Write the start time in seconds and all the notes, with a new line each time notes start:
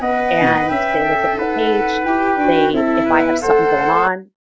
0.00 B3 B4 D#5 F#5
0.68 C#4 E5 G5
1.02 A4
1.37 D#4 B4 F#5
2.04 E4 G4 G5
2.36 D4 F#4
2.72 C4 E4 A4 E5
3.05 B3 B4
3.41 A3 A4 C5 F#5